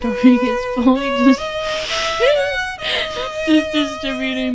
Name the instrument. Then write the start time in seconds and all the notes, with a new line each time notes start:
violin
0.00 B4
0.95 C#5
1.37 D#5
1.89 E5
2.35 F#5
2.78 D#5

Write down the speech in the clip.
Tori is fully just just distributing